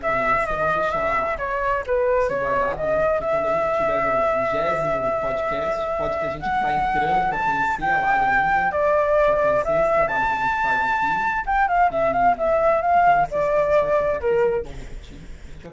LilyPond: \new Staff \with { instrumentName = "flute" } { \time 4/4 \tempo 4 = 131 e''4 dis''4 e''4 cis''4 | b'4 cis''4 dis''4 e''4~ | e''1~ | e''2 fis''2 |
a''4 g''2 d''4~ | d''4 e''4 a''2~ | a''4 g''8 f''8 e''8 f''8 e''4 | f''4 d''2 ais'4 | }